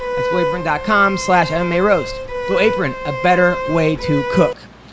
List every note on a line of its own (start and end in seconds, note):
0.00 0.57 B4
0.57 2.26 C5
2.27 2.82 B4
2.82 3.95 C5
3.98 4.53 B4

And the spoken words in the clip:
That's blueapron.com/slash MMA roast. Blue Apron, a better way to cook.